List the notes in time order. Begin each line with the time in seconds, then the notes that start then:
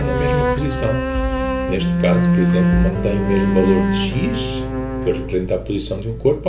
0.00 B3
0.57 C4
1.78 F3
2.93 G3
4.11 C3